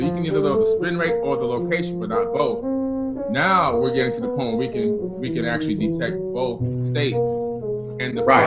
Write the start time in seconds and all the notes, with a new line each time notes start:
0.01 F3
0.29 G3
0.52 A3
0.78 F3
1.06 A#3
1.56 F3
2.12 A#3
2.62 C4
3.16 C#4
3.70 A#3
4.20 B3
4.47 A#3
4.72 G#3
5.00 F#3
5.25 E3
5.51 D#3
5.79 E3
6.05 F#3
6.59 B2
7.11 A#3
7.61 G#3
8.15 A#3